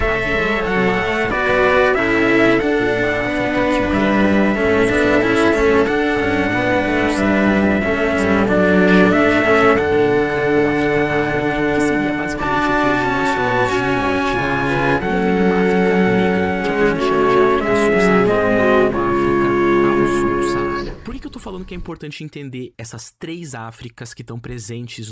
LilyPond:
<<
  \new Staff \with { instrumentName = "trumpet" } { \time 4/4 \tempo 4 = 92 e''4 fis''4 d''4 e''4 | fis''2 e''2~ | e''4 fis''2 e''4~ | e''4 d''4 e''4 fis''4~ |
fis''2. a''4~ | a''4 gis''2 fis''4~ | fis''2 cis''4 e''4 | dis''4 cis''2. | }
  \new Staff \with { instrumentName = "viola" } { \time 4/4 cis''2 b'4 a'4~ | a'4 b'2 a'4~ | a'2 b'2 | a'1~ |
a'2. d''4 | cis''2~ cis''8 b'8 a'4~ | a'4. gis'8 fis'4 gis'4~ | gis'8 fis'8 f'2. | }
  \new Staff \with { instrumentName = "cello" } { \time 4/4 a'2 fis'4 e'4 | d'2. cis'8 d'8 | e'8 cis'8 d'2. | cis'4 d'4. cis'8 d'4~ |
d'2. fis'4~ | fis'2 f'4 cis'4~ | cis'1 | c'4 gis2. | }
  \new Staff \with { instrumentName = "cello" } { \time 4/4 a8 gis8 fis8 a8 b4 cis'4 | d'4 b4 g4 a8 b8 | cis'8 a8 d'8 cis'8 b8 a8 g4 | a8 g8 fis4 a4 d4~ |
d2. d'4 | cis'8 b8 cis'4 cis4 fis4~ | fis4. gis8 a4 gis8 fis8 | gis4 cis2. | }
>>